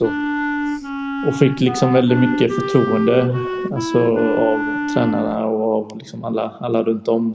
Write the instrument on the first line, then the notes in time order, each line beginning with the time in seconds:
clarinet
0.01 D4
0.80 C#4
1.63 B3
2.05 D4
2.46 G4
3.30 F#4
3.72 E4
4.12 D4